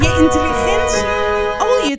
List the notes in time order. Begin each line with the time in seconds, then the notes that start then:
0.00 B3 F#4 B4 D#5
0.46 A#3
0.92 G#3 G#4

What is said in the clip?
je intelligentie, al je